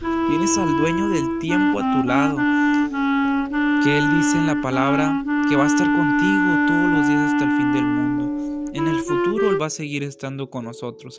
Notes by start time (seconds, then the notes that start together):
0.01 E4
1.47 D4
1.76 C4
2.04 C#4
2.34 D4
2.89 C#4
3.50 D4
4.67 C#4
5.23 D4
8.74 E4
9.05 F4
9.34 G4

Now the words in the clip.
Tienes al dueño del tiempo a tu lado. Que Él dice en la palabra que va a estar contigo todos los días hasta el fin del mundo. En el futuro Él va a seguir estando con nosotros.